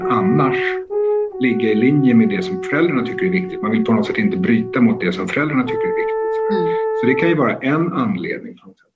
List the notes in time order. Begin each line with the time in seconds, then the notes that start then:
0.00 F#4
0.90 G#4
1.30 F#4
5.65 A4